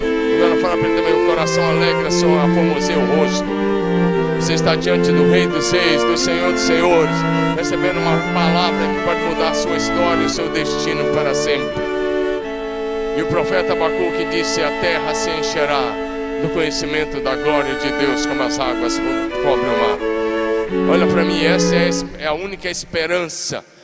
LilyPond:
<<
  \new Staff \with { instrumentName = "violin" } { \time 4/4 \tempo 4 = 87 a'4 c''2. | d''4 ais'2 a'4 | d''4 f''4 e''4 f''4~ | f''4 e''8 d''8 e''4 d''4~ |
d''2 e''2~ | e''1~ | e''4 fis''2 e''4 | d''4 cis''4 a'4 b'4 | }
  \new Staff \with { instrumentName = "violin" } { \time 4/4 e'4 a'4 c''8 ais'8 a'4~ | a'4 g'2 f'4~ | f'2 ais'4 f'8 g'8 | a'2~ a'8 g'8 fis'4~ |
fis'4 a'2.~ | a'1~ | a'1 | b'4 e'4 fis'4 gis'4 | }
  \new Staff \with { instrumentName = "viola" } { \time 4/4 c'4 e'8 f'8 g'4 f'8 e'8 | d'2 c'2 | ais4 c'4 cis'4 d'4~ | d'2 cis'4 a4~ |
a4 fis'4 cis'2~ | cis'1~ | cis'4 d'2 e'4 | fis'8 gis'8 a'4 cis'8 d'4 cis'8 | }
  \new Staff \with { instrumentName = "cello" } { \time 4/4 a2 e4 f4 | fis4 g8 f8 e4 f4 | ais4 a4 e4 d8 e8 | f8 g8 a4 a,4 d4~ |
d4 d'4 a2~ | a1~ | a4 d'2 cis'4 | b4 a4 fis4 f4 | }
>>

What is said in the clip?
Agora fala para ele também: o coração alegre a formoseia o rosto. Você está diante do Rei dos Reis, do Senhor dos Senhores, recebendo uma palavra que pode mudar a sua história e o seu destino para sempre. E o profeta Abacuque disse: A terra se encherá do conhecimento da glória de Deus, como as águas cobrem o mar. Olha para mim, essa é, é a única esperança